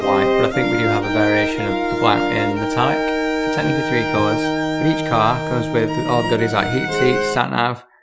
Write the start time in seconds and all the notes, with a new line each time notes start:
0.00 C4 G4 C5 D#5
0.51 D4 F4 A#4 F5
1.01 D#4 G5
1.53 F4 F5
2.06 D4
2.55 D#4 G5
3.59 D#3
5.87 A#5
6.14 F3
6.36 F#3 F#5
6.62 D#3
6.87 G#3 C5